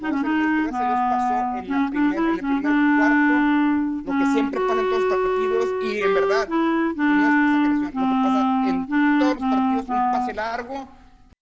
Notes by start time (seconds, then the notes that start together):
0.00 D#4
0.10 C#4
0.22 D#4
0.69 B3
1.65 C#4
1.91 D4
2.13 E4
2.38 C#4
2.61 D4
4.04 C#4
4.52 F#4
5.97 G4
6.47 E4
6.95 D4
7.92 C4
8.88 D4
9.36 C4
9.85 B3